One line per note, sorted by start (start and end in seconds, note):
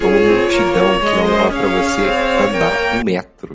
0.00 0.25 C#4
0.00 1.00 F4
0.00 0.49 G#4
0.00 1.01 C#5
0.26 0.50 C4
0.50 1.00 A#3
0.50 0.74 A#4
0.74 1.24 C#5
1.00 1.49 G#3
1.00 2.51 G#4
1.00 1.53 D#5
1.25 1.50 C5
1.49 1.99 C#4
1.49 3.02 C#5
1.49 2.52 F5
2.03 2.50 C4
2.50 3.01 A#3
2.50 3.02 A#4
2.50 3.02 G5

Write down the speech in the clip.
Uma multidão que não dava para você andar um metro.